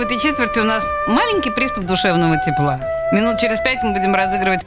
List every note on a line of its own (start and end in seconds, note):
0.00 1.82 D5
1.85 2.77 F#5
2.79 3.71 E5
3.71 4.61 F#5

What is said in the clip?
этой четверти у нас маленький приступ душевного тепла. Минут через пять мы будем разыгрывать